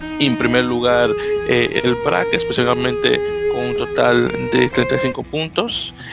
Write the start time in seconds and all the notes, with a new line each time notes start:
0.00 D#4
0.87 G#4
1.72 A#4
2.56 G#4
4.26 A#4
4.71 C5